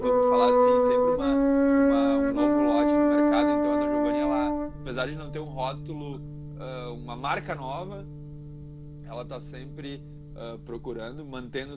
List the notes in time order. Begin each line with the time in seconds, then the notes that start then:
0.00 B3
1.17 C#4
2.34 D4
4.68 D3